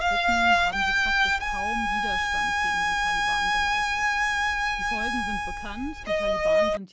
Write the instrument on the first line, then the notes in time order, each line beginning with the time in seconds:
violin
0.00 F5
0.72 G5
1.40 G#5
6.06 D#5